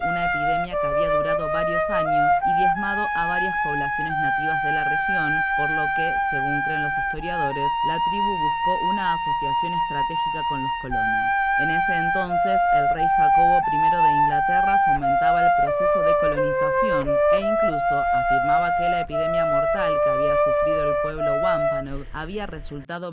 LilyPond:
\new Staff \with { instrumentName = "flute" } { \time 4/4 \tempo 4 = 88 f''4 d''4 dis''4 f''8 g''8 | gis''2 g''2~ | g''2~ g''8 gis''8 ais''4~ | ais''1 |
g''2 f''4 g''4 | a''4 g''4 f''4 d''4 | c''4 d''8 e''8 f''2 | e''4 d''2 e''4 | }